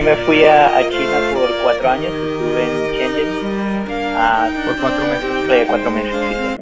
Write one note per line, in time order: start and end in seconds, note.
0.00 0.45 A#2
0.00 1.81 F4
0.00 0.89 A#4
0.00 0.67 D5
0.48 0.91 A#3
0.67 0.90 D#5
0.89 1.35 A3
0.89 1.35 C5
0.89 1.35 F5
1.35 1.81 A#3
1.35 4.76 A#4
1.35 1.80 D5
1.81 2.95 D#3
1.81 3.85 G4
1.81 3.86 D#5
2.95 3.41 D#4
3.41 3.86 G3
3.85 4.32 A#3
3.85 4.31 D4
3.85 4.32 F5
4.32 4.55 D#4
4.32 4.78 D#4
4.32 6.11 G5
4.55 4.77 D4
4.76 5.00 C4
4.76 5.19 D4
4.76 5.20 D5
5.00 5.22 B3
5.19 5.45 C4
5.19 6.10 D#4
5.19 5.65 G4
5.45 5.67 A#3
5.67 6.57 G#3
5.67 6.57 C5
6.11 6.34 D4
6.11 6.57 F5
6.36 6.57 C4